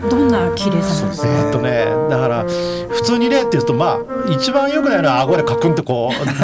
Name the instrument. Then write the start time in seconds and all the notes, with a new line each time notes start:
bassoon
0.01 A#3
0.57 G3
1.15 D3
1.76 D#3
2.35 F3
2.88 A#3
4.07 C4
4.66 C#4
5.25 A#3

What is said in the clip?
どんな綺麗さなんですか？えーっとね、だから普通に礼って言うとまあ一番よくないのは顎でカクンとこう